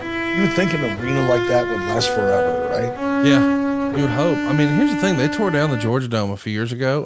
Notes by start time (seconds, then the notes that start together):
0.00 E4
0.99 F4
1.98 B3
2.96 C#4
3.95 D4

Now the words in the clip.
you would think an arena like that would last forever, right? Yeah. You would hope. I mean, here's the thing: they tore down the Georgia Dome a few years ago,